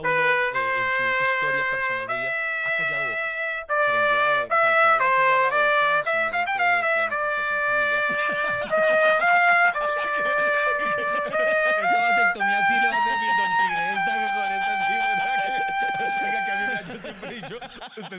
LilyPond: \new Staff \with { instrumentName = "trumpet" } { \time 4/4 \tempo 4 = 114 b'4 c''2. | e''2. d''4~ | d''8 e''4 c''4 d''4 e''8 | f''16 g''16 f''8 e''8 d''2~ d''8~ |
d''8 dis''4 f''4 d''4.~ | d''4. dis''4 f''4 g''8~ | g''8 ais''4. gis''8 g''4.~ | g''1 | }